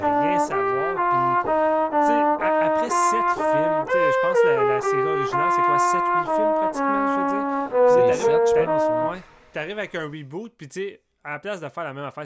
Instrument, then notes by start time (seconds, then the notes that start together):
trombone
0.00 D4
0.51 G4
0.97 F4
1.46 D#4
1.91 D4
2.40 D#4
2.88 F4
3.38 D#4
3.88 C5
4.34 A#4
4.57 G#4
4.82 G4
5.31 F4
6.26 D#4
6.74 C#4
7.70 B3
8.19 A#3
8.65 D#4